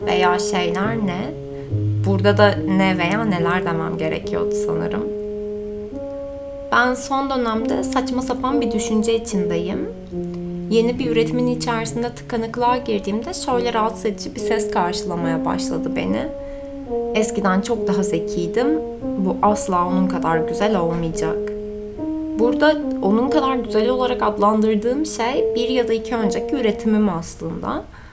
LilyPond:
\new Staff \with { instrumentName = "tuba" } { \time 4/4 \tempo 4 = 71 gis4 cis4 gis,4 dis4 | g4 gis2 cis'4~ | cis'4 c'4 ais4 gis8 fis8 | f4 dis4 cis4 cis'4 |
fis4 gis4 c'4 cis'4 | ais4 gis4 ais8 c'8 cis'8 c'8 | ais4 gis4 dis'8 d'8 c'8 ais8 | gis2 a4 ais4 | }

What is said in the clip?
veya şeyler ne? Burada da ne veya neler demem gerekiyordu sanırım. Ben son dönemde saçma sapan bir düşünce içindeyim yeni bir üretimin içerisinde tıkanıklığa girdiğimde şöyle rahatsız edici bir ses karşılamaya başladı beni. Eskiden çok daha zekiydim. Bu asla onun kadar güzel olmayacak. Burada onun kadar güzel olarak adlandırdığım şey bir ya da iki önceki üretimim aslında.